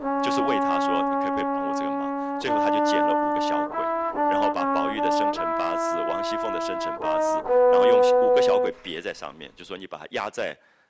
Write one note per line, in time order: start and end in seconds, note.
0.00 2.45 C#4
2.45 3.70 D4
3.73 4.14 E4
4.15 4.55 D4
4.55 4.95 C#4
4.95 5.35 D4
5.35 7.00 E4
7.02 7.43 D#4
7.47 8.71 B3